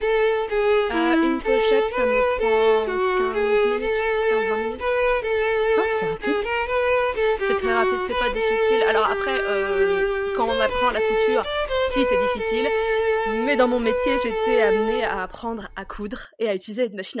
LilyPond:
\new Staff \with { instrumentName = "violin" } { \time 4/4 \tempo 4 = 126 a'4 gis'4 e'4 a'4 | b'4 a'4 fis'4 gis'4 | a'2 b'4 a'4~ | a'4 gis'8 ais'8 b'4 a'8 g'8 |
fis'4 b'8 a'4. g'4~ | g'2 c''8 b'8 a'4 | d''8 c''8 b'4 a'2~ | a'4 b'4 a'2 | }